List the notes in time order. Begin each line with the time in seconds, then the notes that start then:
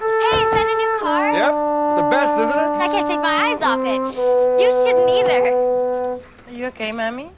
0.00 A4
1.02 D4
3.62 C4
4.13 B3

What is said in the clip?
Hey, is that a new car? Yep. It's the best, isn't it? I can't take my eyes off it. You shouldn't either. Are you okay, Mommy?